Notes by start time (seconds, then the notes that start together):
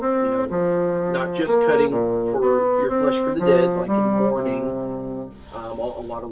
0.00 C4
0.50 F3
1.46 A#3
1.89 A#2
2.40 B3
2.88 C4
3.39 F3
3.87 G3
4.33 C3